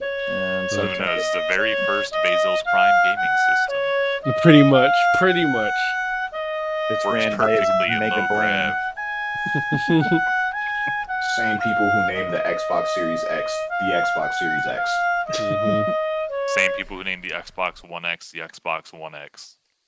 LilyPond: \new Staff \with { instrumentName = "clarinet" } { \time 4/4 \tempo 4 = 114 cis''2 dis''4 cis''4 | dis''4 f''4 fis''4 cis''4 | dis''4 f''4 fis''2 | dis''2 e''4 fis''4~ |
fis''4 gis''2 fis''4 | gis''4 fis''4 f''4 dis''4~ | dis''2 f''4 fis''4 | f''4 dis''2 cis''4 | }